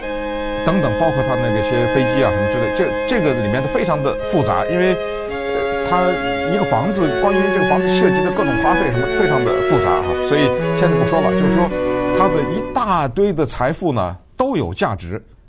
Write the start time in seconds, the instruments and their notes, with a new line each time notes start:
0.00 cello G#3, viola D#4, violin C5 G#5
4.19 viola G#4, violin D#5
5.27 cello C#4, violin C#5 F5
6.95 cello A3, viola F#4, violin F#5
7.26 cello G#3, violin G#5
7.49 cello F#3
7.78 violin A5
8.34 cello C#4, viola E4, violin G#5
8.63 cello B3
8.92 cello A3, viola F#4, violin F#5
9.46 cello A#3, violin E5
10.01 cello B3, violin B4 D#5
10.57 cello E3, viola G#4, violin C#5
11.11 cello F#3, viola F#4, violin A#4
11.42 viola E4
11.68 cello B2, viola D4, violin F#4 B4